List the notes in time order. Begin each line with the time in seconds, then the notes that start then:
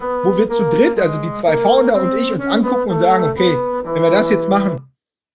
0.00 B3
0.49 A#3
0.95 G#3
1.45 A#3
1.93 C4
2.38 C#4
2.62 B3
2.88 A3
3.35 B3
3.84 E3